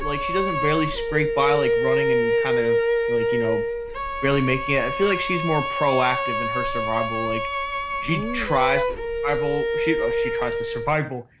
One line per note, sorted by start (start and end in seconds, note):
0.00 0.95 C#5
0.95 3.94 A#4
3.94 8.44 C#5
8.45 8.95 B4
8.96 10.95 A#4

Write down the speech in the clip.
Like she doesn't barely scrape by, like running and kind of like you know, barely making it. I feel like she's more proactive in her survival. Like she Mm. tries to survival. She oh, she tries to survival.